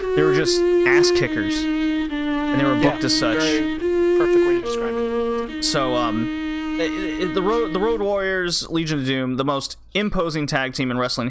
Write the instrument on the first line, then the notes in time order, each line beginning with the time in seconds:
viola
0.00 F#4
0.43 F4
1.24 D#4
2.09 D4
2.93 D#4
3.80 F4
4.63 A#3
5.48 D#4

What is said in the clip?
They were just ass kickers, and they were booked yeah, as such. Very perfect way to describe it. So um, the road the Road Warriors, Legion of Doom, the most imposing tag team in wrestling